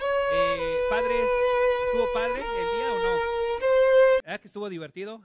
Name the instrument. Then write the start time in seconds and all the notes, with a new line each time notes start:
violin
0.00 C#5
0.57 B4
2.40 A#4
3.60 C5